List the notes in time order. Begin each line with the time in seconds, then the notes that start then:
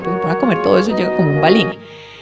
0.00 F#3 F#4 A#4 C#5
0.42 F4 G#4
0.86 B3 D#4 F#4 D#5
1.33 A#3 C#4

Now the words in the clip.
pues se pone a comer todo eso, llega como un balín.